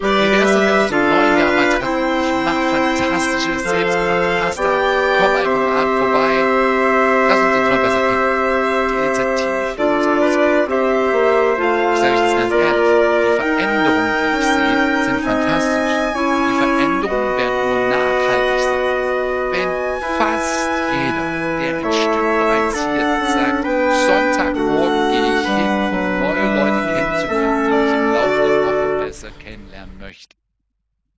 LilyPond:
<<
  \new Staff \with { instrumentName = "violin" } { \time 4/4 \tempo 4 = 66 d''8 e''8 f''4 g''2 | f''4 g''4 e''2~ | e''2~ e''8. d''4 e''16~ | e''8. f''4 d''4 g''4~ g''16~ |
g''8. gis''2 fis''4~ fis''16~ | fis''4. gis''2~ gis''8 | e''4 fis''4 g''4 fis''4~ | fis''4 e''4. d''4. | }
  \new Staff \with { instrumentName = "trumpet" } { \time 4/4 b'4 a'8 b'8 c''2~ | c''4 d''4 c''2~ | c''2~ c''8. a'8 b'8 c''16~ | c''4.~ c''16 ais'2~ ais'16~ |
ais'8. dis''4 cis''4 dis''4~ dis''16~ | dis''2 b'2 | cis''4 a'4 b'4 fis'4 | b'2 a'2 | }
  \new Staff \with { instrumentName = "clarinet" } { \time 4/4 g'4 f'4 e'2 | a'4 g'2.~ | g'2~ g'8. f'4 g'16~ | g'8. f'2 dis'4~ dis'16~ |
dis'4.~ dis'16 e'4 fis'4~ fis'16~ | fis'2 e'2~ | e'4 d'2.~ | d'2 cis'4 fis'4 | }
  \new Staff \with { instrumentName = "bassoon" } { \time 4/4 g4 d'4 c'2 | f4 b4 c'2~ | c'2~ c'8. d'4 c'16~ | c'16 ais8 a4 ais4 dis'4 cis'16~ |
cis'8. c'4 cis'4 b4~ b16~ | b2 e'4 e4 | a4 d'8 cis'8 b4 a4 | g8 fis8 g8 e8 a4 d4 | }
>>